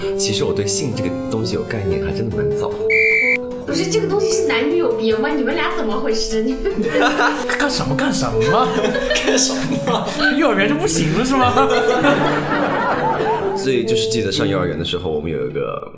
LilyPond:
\new Staff \with { instrumentName = "tuba" } { \time 4/4 \tempo 4 = 130 g2 c'4 fis4 | g4 gis4 a4 b4 | e4 a2.~ | a2. d'4 |
b4 c'4 a4 b4 | c'4 cis'4 d'4 d8 e8 | fis8 g16 g,16 a4 d4 d'8 cis'8 | b8 a8 g4 a4 d4 | }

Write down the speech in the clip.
其实我对性这个东西有概念，还真的蛮早的。不是这个东西是男女有别吗？你们俩怎么回事？你们干什么干什么？干什么？幼儿园就不行了是吗？所以就是记得上幼儿园的时候，我们有一个